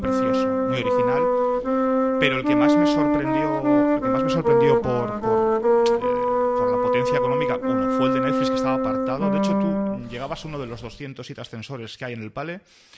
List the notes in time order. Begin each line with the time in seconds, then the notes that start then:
0.00 C4
0.81 B3
1.63 C4
2.43 D4
3.23 D#4
3.62 D4
4.00 C4
4.43 A#3
4.81 G#3
5.20 A3
5.61 A#3
5.99 B3
7.60 C4
9.19 G3